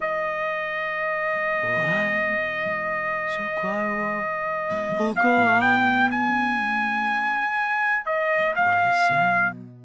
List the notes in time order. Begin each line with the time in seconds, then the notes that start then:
0.00 D#5
5.15 F5
5.61 G5
6.11 G#5
8.05 D#5
8.55 F5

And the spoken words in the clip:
无爱就怪我不够爱你啊！我已献